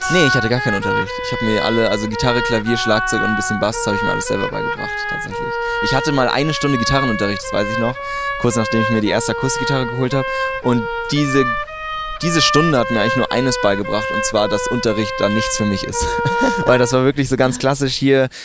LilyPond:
\new Staff \with { instrumentName = "oboe" } { \time 4/4 \tempo 4 = 113 fis'4 gis'8 ais'8 b'2 | ais'4 fis'2 ais'4 | b'8 ais'8 gis'4 ais'2 | cis''2 c''4 cis''4 |
c''4 ais'2 c''4 | ais'4 d''4 dis''4 d''4 | c''4 b'4 c''4 b'4 | c''2 ais'2 | }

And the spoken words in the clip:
Nee, ich hatte gar keinen Unterricht. Ich habe mir alle, also Gitarre, Klavier, Schlagzeug und ein bisschen Bass, habe ich mir alles selber beigebracht, tatsächlich. Ich hatte mal eine Stunde Gitarrenunterricht, das weiß ich noch, kurz nachdem ich mir die erste Akustikgitarre geholt habe und diese diese Stunde hat mir eigentlich nur eines beigebracht und zwar, dass Unterricht da nichts für mich ist. Weil das war wirklich so ganz klassisch hier